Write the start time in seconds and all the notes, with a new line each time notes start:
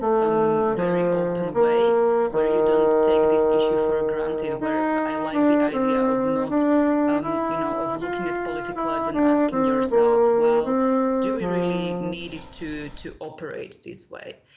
0.00 A3
0.76 F3
1.53 A#3
2.31 D#3
4.60 D#4
5.33 D4
5.72 C4
6.48 D4
7.22 E4
8.01 F4
8.75 E4
9.13 D4
9.50 C4
9.90 A#3
10.63 C4
11.39 F3